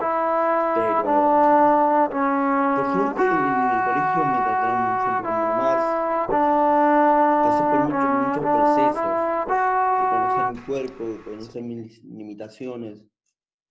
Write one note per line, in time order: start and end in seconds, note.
0.00 1.04 E4
1.04 2.10 D4
2.10 3.15 C#4
3.17 5.23 F#4
5.23 6.28 E4
6.31 7.89 D4
7.89 8.42 C#4
8.42 8.94 D4
8.94 9.47 E4
9.49 10.54 F#4